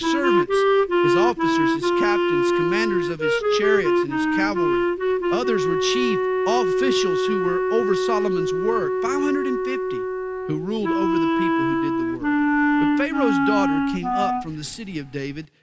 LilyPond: \new Staff \with { instrumentName = "clarinet" } { \time 4/4 \tempo 4 = 133 e'8 f'8 g'4 f'4 e'4 | f'2. ais'8 gis'8 | g'8 f'8 dis'4 f'4 fis'8 f'8 | fis'1~ |
fis'1~ | fis'1 | e'2. d'4~ | d'4 cis'2 b4 | }